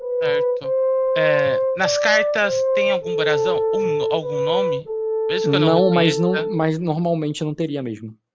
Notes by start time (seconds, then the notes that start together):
0.00 B4
0.61 C5
1.80 D5
2.41 C5
3.01 A4
4.21 B4
4.85 A4